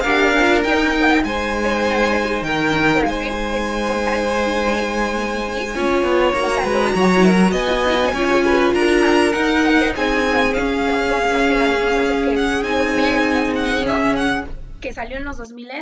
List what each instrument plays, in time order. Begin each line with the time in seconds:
0.00 cello D4, viola G4, violin A#4 F5
0.38 viola F4
0.63 viola D#4, cello D#4, violin G5
1.24 cello G#3, violin C5 G#5
2.42 cello D#3, violin A#4 G5
3.05 cello G#3, violin C5 G#5
5.75 cello C#4, viola F4, violin C#5
6.03 cello B3
6.33 cello A#3, viola F#4, violin A#5
6.62 cello G#3, violin B4
6.95 cello F#3, violin C#5
7.25 violin A#4
7.51 cello B3, violin D#5 G#5
8.12 cello C#4, viola F4, violin C#5
8.45 violin B4
8.73 cello D4, violin A#4 A#5
9.32 viola D#4, cello D#4, violin F#5
9.95 cello C4, violin G#4 G#5
10.53 cello C#4, viola C#4, violin F5
12.36 violin F#5
12.62 cello C4, viola D#4, violin G#5
13.55 violin F#5
13.82 cello C#4, viola C#4, violin E5
14.15 violin F#5